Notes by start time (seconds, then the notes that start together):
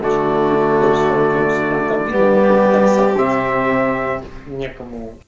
0.00 D3 A3 F#4 D5
2.09 G3 B3 G4
3.16 C3 C4 E5